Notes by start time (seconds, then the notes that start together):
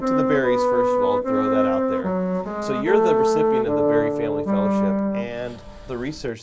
0.00 C4
0.41 B3
1.23 C4
2.03 F#3
2.44 G#3
2.85 A3
3.65 D3
4.44 G3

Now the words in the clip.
to the Berrys, first of all, throw that out there. So you're the recipient of the Berry Family Fellowship, and the research